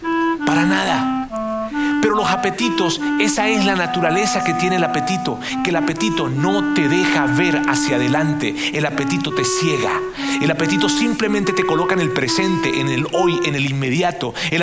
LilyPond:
\new Staff \with { instrumentName = "clarinet" } { \time 4/4 \tempo 4 = 142 e'4 d'4 c'4 a4 | d'4 b4 e'4 d'4 | c'4 b2.~ | b4 c'8 d'8 e'4 d'4~ |
d'1~ | d'4 cis'4 fis'2 | cis'4 d'4. cis'8 fis'4~ | fis'4 e'2 f'4 | }